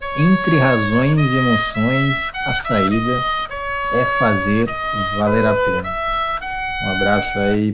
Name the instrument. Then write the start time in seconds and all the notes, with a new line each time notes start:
oboe
0.00 C#5
1.16 D#5
1.73 E5
2.33 F#5
2.63 E5
2.90 D#5
3.50 C#5
4.66 D#5
5.25 B4
5.83 E5
6.41 F#5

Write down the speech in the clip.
Entre razões e emoções, a saída é fazer valer a pena. Um abraço aí